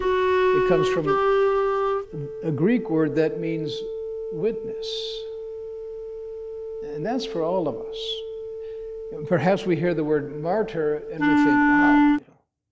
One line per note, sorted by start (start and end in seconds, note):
0.00 1.00 F#4
1.04 2.04 G4
2.04 11.18 A4
11.18 12.18 D4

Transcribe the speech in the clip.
It comes from a Greek word that means witness. And that's for all of us. Perhaps we hear the word martyr and we think, wow, you know,